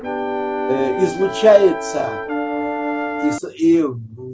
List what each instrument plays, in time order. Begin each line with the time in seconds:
0.00 tuba B3, trombone D4, horn G4, trumpet G5
1.14 tuba C#4, trombone E4, horn A4
2.27 trombone D4, tuba D4, trumpet F5